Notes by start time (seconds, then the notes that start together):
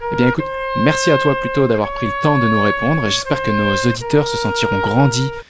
0.00 A#4
0.38 C5
1.82 C#5
3.24 C5
4.00 A#4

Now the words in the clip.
Eh bien, écoute, merci à toi plutôt d'avoir pris le temps de nous répondre j'espère que nos auditeurs se sentiront grandis